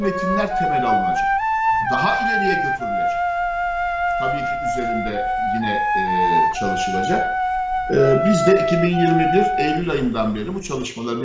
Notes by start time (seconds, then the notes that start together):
0.00 C#5
0.47 F#5
1.15 G5
1.38 A5
1.85 G5
2.79 F5
5.12 F#5
5.60 G#5
6.06 A5
6.53 F#5
7.95 E5
8.89 F#5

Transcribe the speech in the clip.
metinler temel alınacak. Daha ileriye götürülecek. Tabii ki üzerinde yine e, çalışılacak. E, biz de 2021 Eylül ayından beri bu çalışmaların